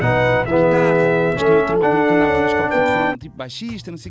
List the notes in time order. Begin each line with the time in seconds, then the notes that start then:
0.00 B2 D#4 B4 F#5
0.45 E3 B3 G#4 E5
1.35 A3 C#4 A4
1.81 D4 F#5
2.25 C#4
2.69 B3 B4 G5